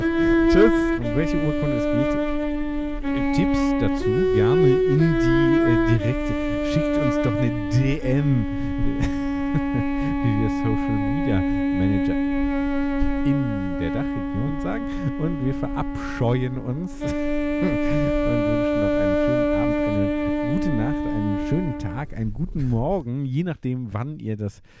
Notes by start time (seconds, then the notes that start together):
0.00 E4
1.02 D4
3.01 C#4
4.00 F#4
4.99 E4
5.99 D4
7.99 C#4
16.99 D4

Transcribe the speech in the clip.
Tschüss! um welche Urkunde es geht, äh, Tipps dazu gerne in die äh, direkte. Schickt uns doch eine DM, wie wir Social Media Manager in der Dachregion sagen. Und wir verabscheuen uns und wünschen noch einen schönen Abend, eine gute Nacht, einen schönen Tag, einen guten Morgen, je nachdem, wann ihr das